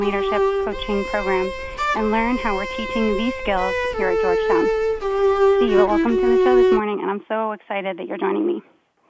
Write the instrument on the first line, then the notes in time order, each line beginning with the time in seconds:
viola
0.01 G4
0.72 C5
1.78 D5
1.97 C5
3.57 B4
3.93 A4
5.00 G4
5.68 F#4
5.90 E4
6.09 F#4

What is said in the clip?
leadership coaching program and learn how we're teaching these skills here at Georgetown. Steve, welcome to the show this morning, and I'm so excited that you're joining me.